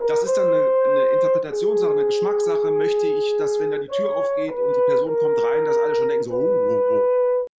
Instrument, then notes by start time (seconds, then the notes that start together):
horn
0.00 A#4
0.25 C5
1.48 G#4
3.88 C#5
4.48 B4
5.06 A#4
6.29 B4